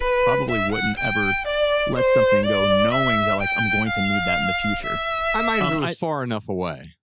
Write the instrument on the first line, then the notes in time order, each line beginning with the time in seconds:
violin
0.00 B4
0.48 E5
0.71 F#5
0.96 G5
1.45 D5
1.95 C5
2.43 D5
2.91 E5
3.39 G5
3.85 F5
4.83 E5